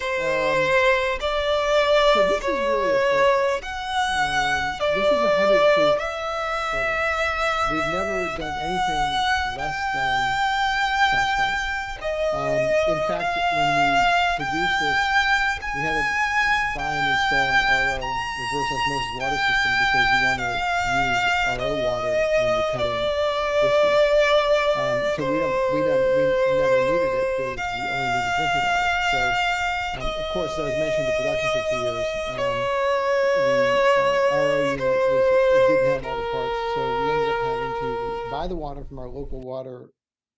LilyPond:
\new Staff \with { instrumentName = "violin" } { \time 4/4 \tempo 4 = 50 c''4 d''4 cis''4 fis''4 | d''4 e''2 fis''4 | g''2 dis''4 f''4 | g''4 gis''4 g''4 ais''4 |
g''4 f''4 dis''4 d''4~ | d''4 c''2 f''4~ | f''4 dis''2 cis''4~ | cis''4 c''4 ais'2 | }